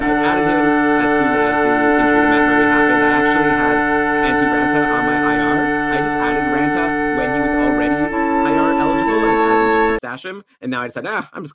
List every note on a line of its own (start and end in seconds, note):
0.00 7.13 D3
0.00 8.08 D4
0.00 9.03 A4
0.00 8.09 F#5
7.16 8.10 D4
8.09 9.05 C#4
8.09 9.99 E4
8.09 9.99 A5
9.05 9.99 A3
9.05 9.99 C#5